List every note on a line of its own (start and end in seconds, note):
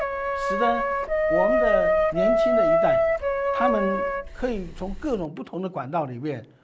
0.00 1.05 C#5
1.07 2.12 D#5
2.13 3.19 E5
3.20 4.25 C#5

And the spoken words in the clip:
使得我们的年轻的一代，他们可以从各种不同的管道里面